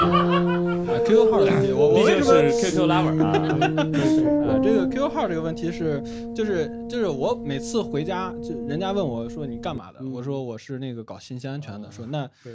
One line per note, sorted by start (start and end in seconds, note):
0.00 0.87 F3
0.87 1.09 A#3
1.10 1.32 A3
1.32 1.75 G3
1.75 2.20 A3
2.24 2.68 A#3
2.68 4.00 D#3
4.00 4.22 D#4
4.24 4.46 D4
4.47 4.89 C4
4.89 9.78 A#3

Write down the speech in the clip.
啊，QQ 号的问题，我我为什么是 QQ lover 啊，可以可以，啊，这个 QQ 号这个问题是，就是就是我每次回家，就人家问我说你干嘛的，嗯我说我是那个搞信息安全的，说那